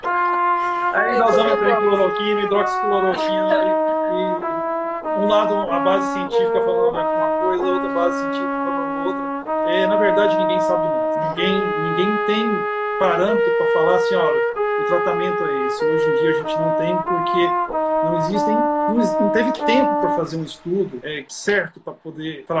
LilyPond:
\new Staff \with { instrumentName = "trombone" } { \time 4/4 \tempo 4 = 95 f'4. fis'8 gis'2 | fis'4 dis'2 e'4 | dis'4 cis'4 ais4 dis'4 | cis'2. dis'4~ |
dis'2 gis'2~ | gis'4 ais'2 gis'4~ | gis'4 ais'4 dis'4 f'4 | dis'4 d'4 dis'4 d'4 | }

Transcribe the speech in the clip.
Aí nós vamos entrar em cloroquina, hidroxicloroquina e, e um lado a base científica falando uma coisa, outra base científica falando outra. É, na verdade, ninguém sabe de nada. É. Ninguém, ninguém tem parâmetro para falar assim, olha, o tratamento é esse. Hoje em dia a gente não tem porque não existem, não, não teve tempo para fazer um estudo é, certo para poder falar